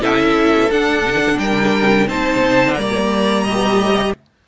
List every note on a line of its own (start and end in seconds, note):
0.00 0.69 C#4
0.00 0.70 E4
0.00 1.39 A4
0.00 0.71 E5
0.71 2.07 D4
0.71 1.38 D4
0.71 1.38 F#5
1.38 2.07 G3
1.38 2.08 A#4
1.38 2.07 G5
2.07 2.76 C4
2.07 2.76 D#4
2.07 2.77 C5
2.07 2.74 A5
2.74 4.14 G3
2.74 3.47 A#3
2.74 3.44 D5
2.74 4.11 A#5
3.44 4.14 G4
3.44 4.13 D#5